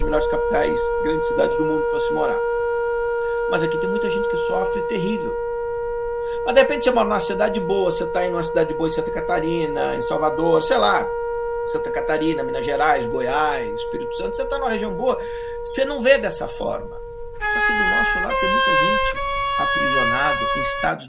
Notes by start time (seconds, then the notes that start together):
0.00 A#4
17.40 G#4
18.28 C5
19.14 C#5